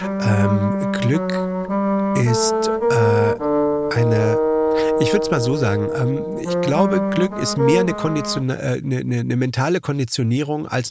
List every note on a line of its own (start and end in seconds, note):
0.00 1.12 G3
1.12 1.67 F#3
1.67 2.24 G3
2.25 2.79 A3
2.79 3.35 A#3
3.38 3.93 D3
3.93 6.44 D#3
6.44 6.72 F3
6.73 7.29 G3
7.29 7.57 G#3
7.57 7.85 A#3
7.85 8.41 G#3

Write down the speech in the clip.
Ähm, Glück ist äh, eine ich würde es mal so sagen. Ähm, ich glaube, Glück ist mehr eine, Kondition, äh, eine, eine, eine mentale Konditionierung als